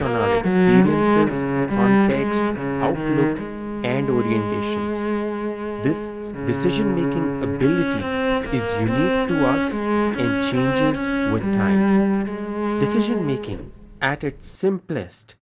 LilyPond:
\new Staff \with { instrumentName = "cello" } { \time 4/4 \tempo 4 = 142 ais4 fis4 gis4 cis4 | g4 gis4 cis4 dis4 | gis1~ | gis2. cis4~ |
cis2 cis'4 c'4 | ais4 c'4 cis'4 gis4 | cis'4 c'4 cis'4 g4~ | g4 gis2. | }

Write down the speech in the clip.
on our experiences, context, outlook, and orientations. This decision making ability is unique to us and changes with time. Decision making, at its simplest,